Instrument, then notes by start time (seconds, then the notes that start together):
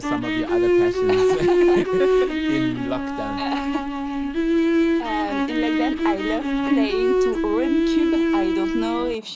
viola
0.02 D4
0.22 D#4
0.48 F4
0.93 F#4
1.38 F4
1.84 F#4
2.27 D#4
2.76 C#4
4.34 E4
5.04 D#4
5.28 C#4
5.49 D#4
5.99 E4
6.17 D#4
6.41 C#4
6.89 F#4
7.33 E4